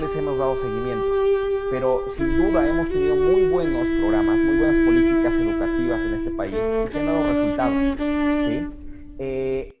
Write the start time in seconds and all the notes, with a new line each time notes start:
0.00 G4
2.18 E4
2.90 F#4
3.62 E4
6.51 A3
6.93 D4
7.59 C#4
7.98 D4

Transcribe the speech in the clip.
les hemos dado seguimiento, pero sin duda hemos tenido muy buenos programas, muy buenas políticas educativas en este país y que han dado resultados. ¿sí? Eh,